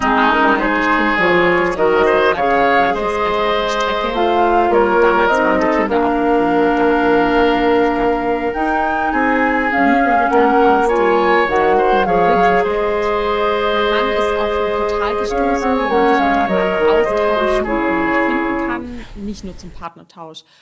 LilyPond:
<<
  \new Staff \with { instrumentName = "flute" } { \time 4/4 \tempo 4 = 102 gis'8 ais'8 c''4 cis''4 dis''4 | f''4 dis''2 f''4 | cis''4 dis''4 f''2~ | f''2~ f''8 g''4 gis''8~ |
gis''8 f''4 fis''4 gis''4 fis''8~ | fis''8 f''4 dis''2~ dis''8~ | dis''2 f''8 fis''16 gis''16 fis''8 f''8 | dis''2 cis''2 | }
  \new Staff \with { instrumentName = "oboe" } { \time 4/4 dis'4 gis'2 ais'8 c''8 | cis''4 c''2. | ais'4. a'8 ais'2~ | ais'2.~ ais'8 gis'8~ |
gis'4. ais'4 cis''4. | c''8 cis''4 c''2~ c''8~ | c''2 cis''2~ | cis''4 c''4 gis'2 | }
  \new Staff \with { instrumentName = "clarinet" } { \time 4/4 c'8 cis'8 dis'4 f'4 fis'4 | gis'2. f'4~ | f'4 dis'4 d'2~ | d'2~ d'8 dis'4.~ |
dis'8 cis'2 f'4 fis'8~ | fis'8 gis'2.~ gis'8~ | gis'2. cis'4 | ais'4 gis'8 fis'8 e'2 | }
  \new Staff \with { instrumentName = "bassoon" } { \time 4/4 gis2 f4 dis4 | cis4 gis2 a4 | ais4 c'4 ais2~ | ais2~ ais8 dis'4 c'8~ |
c'8 cis'4 ais2 dis8~ | dis8 f8 fis8 gis2~ gis8~ | gis2 cis'8 c'8 ais8 gis8 | fis8 dis8 gis4 cis2 | }
>>